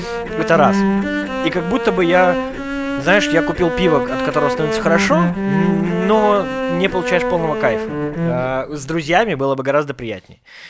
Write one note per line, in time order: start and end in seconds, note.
0.00 0.25 A#3
0.28 0.52 A3
0.52 1.02 G3
1.02 1.27 D4
1.27 1.51 C4
1.51 2.01 A#3
2.01 2.52 C4
2.57 3.03 C#4
3.03 3.54 D4
3.58 4.08 B3
4.08 4.32 C4
4.32 4.57 B3
4.57 4.83 A3
4.83 5.08 G3
5.09 5.33 F3
5.33 5.84 G3
5.88 6.13 A3
6.13 6.36 B3
6.36 6.86 C4
6.90 7.37 B3
7.37 7.88 A3
7.88 8.13 D3
8.15 8.40 E3